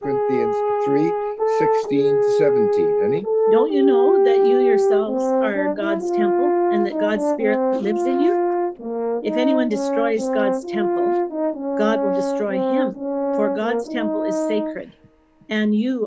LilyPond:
\new Staff \with { instrumentName = "horn" } { \time 4/4 \tempo 4 = 130 gis'2. a'4 | gis'2. a'4 | g'2. c'4 | d'8 e'8 f'2 dis'8 d'8 |
c'4 f'2 ais4 | dis'4 cis'4 c'4 f'4~ | f'8 dis'8 cis'2 c'4 | cis'4. ais8 dis'2 | }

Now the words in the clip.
Corinthians 3 16 to 17. Honey? Don't you know that you yourselves are God's temple and that God's Spirit lives in you? If anyone destroys God's temple, God will destroy him, for God's temple is sacred, and you